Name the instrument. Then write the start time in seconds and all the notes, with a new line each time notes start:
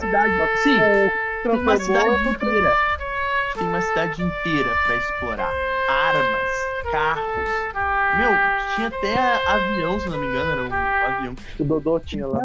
oboe
0.00 A4
1.52 B4
1.78 C#5
2.39 D5
2.98 C#5
3.56 A4
4.19 D5
5.37 C5
6.84 A#4
7.14 A4
7.73 G4
8.91 C5
10.12 B4
10.70 G4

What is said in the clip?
cidade. Só que, Sim, tipo, tem uma transformou cidade inteira. Tu tem uma cidade inteira pra explorar. Armas, carros. Meu, tinha até avião, se não me engano, era um avião que tinha. O Dodô tinha lá.